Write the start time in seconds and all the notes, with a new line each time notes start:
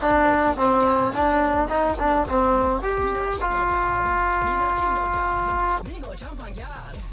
0.01 D4
0.57 C4
1.13 D4
1.69 D#4
1.99 D4
2.27 C4
2.81 G4
3.40 F4